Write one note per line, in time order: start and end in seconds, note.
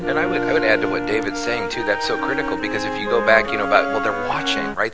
0.00 1.29 A#2
0.00 1.72 D4
0.00 1.30 F4
0.00 1.28 A#4
1.28 1.73 A#3
1.28 2.60 A#4
1.28 1.71 F5
1.71 3.00 D#4
1.71 2.16 D#4
1.71 2.57 G5
2.16 2.58 C#4
2.58 3.01 C4
2.58 3.03 G#4
2.58 3.46 G#5
3.00 3.44 G#3
3.00 4.30 G#4
3.00 3.43 C5
3.43 4.10 C#4
3.43 4.73 C#5
3.43 4.31 F5
4.10 4.31 B3
4.31 4.54 A#3
4.31 4.74 C#4
4.31 4.74 F#5
4.54 4.74 G#3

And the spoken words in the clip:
And I would I would add to what David's saying too. That's so critical because if you go back, you know, about well, they're watching, right?